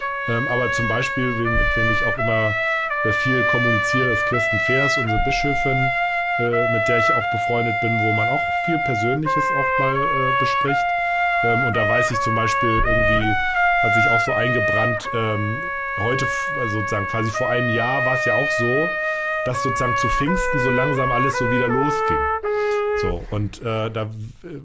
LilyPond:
\new Staff \with { instrumentName = "trumpet" } { \time 4/4 \tempo 4 = 83 cis''2 d''4 e''4 | d''2 e''4 f''4~ | f''4 e''4 f''2~ | f''8. c''4 cis''4 f''4~ f''16~ |
f''16 dis''8 cis''4 dis''8 fis''8 f''4 dis''16~ | dis''8. cis''2.~ cis''16 | dis''2. cis''4 | b'4 cis''8 b'8 a'4 gis'4 | }